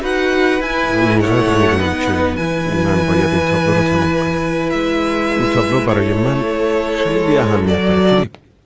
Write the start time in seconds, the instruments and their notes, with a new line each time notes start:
0.00 cello D#4, viola F#4, violin B4 F#5
0.60 cello E4, viola E4, violin G#5
1.19 cello A3, violin C#5 F#5
1.78 cello B3, viola D#4, violin B4
2.36 cello E3, viola E4, violin G#5
4.69 cello G#3, violin E5
5.88 cello A3, violin A4 C#5
7.05 cello G#3
7.65 cello F#3, viola F#4, violin D5